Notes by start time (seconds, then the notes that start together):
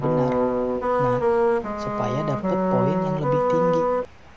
0.00 B2
0.81 B3
1.20 A#3
1.63 G#3
2.41 F#3
3.21 B3